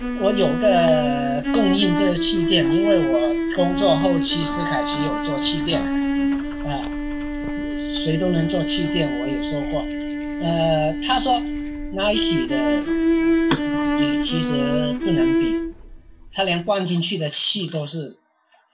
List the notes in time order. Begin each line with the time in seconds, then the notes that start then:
0.00 B3
1.43 C#4
1.80 D4
2.16 E4
3.56 C#4
4.29 D4
5.70 C#4
6.41 D4
12.13 E4
12.48 D4
12.86 E4
13.56 D4
14.28 B3
15.00 E4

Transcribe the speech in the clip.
我有个供应这个气垫，因为我工作后期斯凯奇有做气垫，啊，谁都能做气垫，我也说过，呃，他说 Nike 的 你其实不能比，他连灌进去的气都是